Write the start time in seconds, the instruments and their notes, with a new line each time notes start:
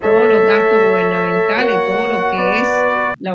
0.01 tuba A3, trombone A4, horn C#5, trumpet E5
1.57 tuba A#3, trombone F#4, trumpet F#5
2.36 tuba B3, horn B4, trumpet D5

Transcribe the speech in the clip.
Todos los gastos gubernamentales, todo lo que es la